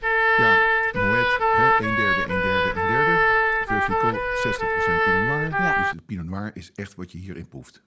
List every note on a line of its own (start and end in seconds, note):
0.02 0.93 A4
0.94 1.39 B4
1.39 1.82 A4
1.82 2.27 C#5
2.28 2.74 B4
2.75 3.67 A4
3.67 3.89 G4
3.89 4.12 A4
4.12 4.58 B4
4.58 5.50 A4
5.51 5.93 G4